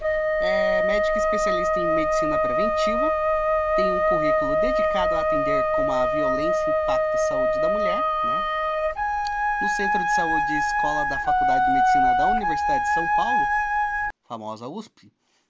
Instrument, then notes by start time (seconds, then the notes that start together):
flute
0.00 D#5
8.95 G#5
11.24 F#5
12.40 G#5